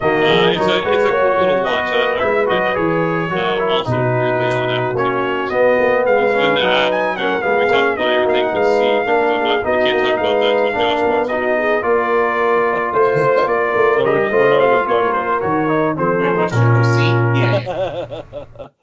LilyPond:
<<
  \new Staff \with { instrumentName = "trumpet" } { \time 4/4 \tempo 4 = 109 dis''4 cis''2 dis''4 | e''8 dis''8 cis''2 b'4~ | b'4 cis''4 dis''4 f''4 | fis''8 gis''8 fis''8 f''4 dis''8 f''16 fis''16 f''8~ |
f''4. dis''4 f''4.~ | f''8 dis''4 d''2 c''8~ | c''8 d''4 dis''4 f''8 cis''8 c''8 | cis''4 c''4 ais'2 | }
  \new Staff \with { instrumentName = "horn" } { \time 4/4 fis'8 gis'8 ais'8 b'8 cis''4 b'4~ | b'2 ais'4 fis'4~ | fis'2. b'4~ | b'4 ais'8 gis'4 fis'4 b'8~ |
b'8 ais'8 gis'8 fis'4 b'4 ais'8~ | ais'8 fis'8 gis'8 ais'2 c''8~ | c''8 ais'4. c''4 ais'4~ | ais'4 a'4 f'2 | }
  \new Staff \with { instrumentName = "trombone" } { \time 4/4 ais4 dis'8 fis'2~ fis'8 | e'8 fis'8 gis'4 fis'8 e'8 dis'4~ | dis'4 cis'4 b4. cis'8 | dis'4 cis'8 b8 cis'8 dis'4.~ |
dis'8 d'4 dis'2 d'8~ | d'8 dis'4 f'2~ f'8~ | f'4. g'8 f'2 | fis'8 dis'8 c'8 cis'16 dis'16 cis'2 | }
  \new Staff \with { instrumentName = "tuba" } { \time 4/4 dis8 f8 fis8 gis8 ais8 fis8 b8 ais8 | gis8 fis8 e4 fis4 b,4~ | b,4 ais4 b8 ais8 gis4 | fis4. gis8 ais8 b8 ais8 gis8~ |
gis8 ais4 b8 ais8 gis4 ais8 | b4. ais2 a8~ | a8 ais8 a8 g8 a4 ais4 | dis4 f4 ais,2 | }
>>